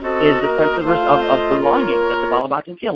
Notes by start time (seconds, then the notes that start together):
0.00 C4 F#4 A4 D#5
0.41 A#3 A#4
0.80 A3 F4 C5 F5
1.21 D#5
1.60 A#3 A#4 C#5